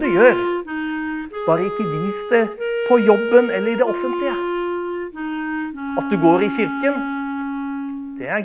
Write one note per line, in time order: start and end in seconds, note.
0.01 0.64 F4
0.64 1.28 D#4
1.30 2.57 G#4
2.57 3.84 A#4
3.84 5.11 F4
5.12 5.72 D#4
5.72 8.28 C#4